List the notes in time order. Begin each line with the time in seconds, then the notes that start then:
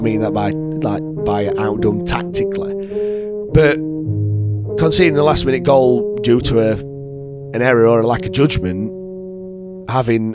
0.00 D#3
1.16 G#3
1.45 G3
1.77 F3
2.32 G3
2.89 G#3
3.50 D#3
4.05 G#2
4.67 G#3
4.98 G3
5.24 F3
5.80 G#3
6.41 C#3
8.13 F#3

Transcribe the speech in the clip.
mean. That by like by outdone tactically, but conceding the last minute goal due to a an error or a lack of judgment having